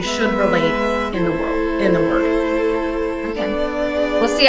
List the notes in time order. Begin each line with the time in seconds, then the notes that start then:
0.00 G#3 B3 B4 E5
1.12 A3 E4 A4 C5
3.35 B3 D4 D5
3.93 G#4